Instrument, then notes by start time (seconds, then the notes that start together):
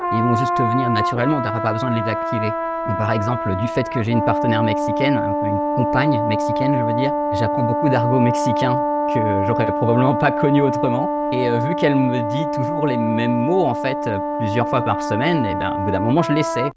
trombone
0.00 F4
1.16 E4
4.05 D4
16.16 E4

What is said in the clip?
Ils vont juste venir naturellement, tu n'auras pas besoin de les activer. par exemple, du fait que j'ai une partenaire mexicaine, une compagne mexicaine, je veux dire, j'apprends beaucoup d'argot mexicain que j'aurais probablement pas connu autrement. Et euh, vu qu'elle me dit toujours les mêmes mots, en fait, euh, plusieurs fois par semaine, et eh ben, au bout d'un moment, je les sais.